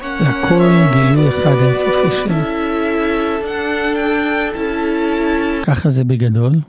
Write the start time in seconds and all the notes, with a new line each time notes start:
0.00 A#3 C#4 C#5 F#5
0.59 E5
1.13 B3 F#4 B4 D5
2.27 C#4 E4 A4 E5
3.40 D4
3.46 F#5
3.94 G5
4.54 C#4 E4 A5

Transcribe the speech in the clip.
זה הכל גילוי אחד אינסופי שלו. ככה זה בגדול,